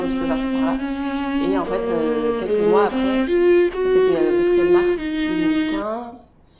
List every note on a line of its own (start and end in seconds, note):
0.00 0.79 C4
0.79 1.62 C#4
1.66 2.46 A#3
2.46 2.87 G#3
2.91 3.27 C4
3.27 3.69 F4
3.73 4.15 F#4
4.17 4.97 F4
4.97 5.81 D#4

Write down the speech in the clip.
un petit peu par-ci par-là. Et en fait, euh, quelques mois après, ça c'était à peu près mars 2015,